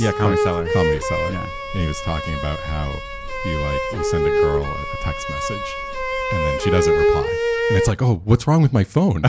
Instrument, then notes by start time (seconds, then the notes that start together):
viola
0.00 G#4
0.66 A#4
1.00 C5
1.32 C#5
3.28 C5
3.96 G#4
4.63 C#5
5.93 C5
6.59 G#4
7.23 A#4